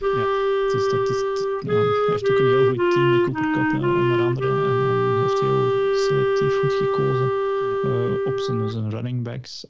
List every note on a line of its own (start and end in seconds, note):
0.01 1.65 G4
1.65 2.20 G#4
2.21 2.74 G4
2.74 3.29 F4
3.31 3.79 D#4
3.79 4.34 F4
4.38 8.74 G4